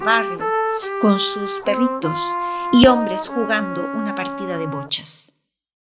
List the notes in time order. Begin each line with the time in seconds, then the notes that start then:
0.00 G4
0.40 A4
0.81 G4
1.64 C4
2.03 F4
2.86 D#4
3.27 C#4